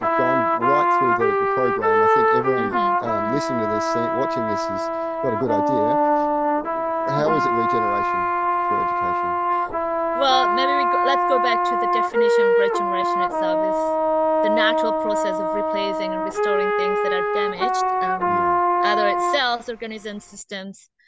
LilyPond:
\new Staff \with { instrumentName = "trombone" } { \time 4/4 \tempo 4 = 99 e'4 f'4 g'4 a'4 | g'8 f'8 e'2.~ | e'4 d'2 e'4 | f'1 |
e'4 f'2. | ais'4 f'4 dis'2~ | dis'2. gis'4~ | gis'4 fis'4 f'2 | }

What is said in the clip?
We've gone right through the the program. I think everyone Mhm. um, listening to this, seeing, watching this, has got a good idea. How is Mhm. it regeneration through education? Well, maybe we go, let's go back to the definition of regeneration itself is the natural process of replacing and restoring things that are damaged, um, Yeah, either it's cells, organisms, systems,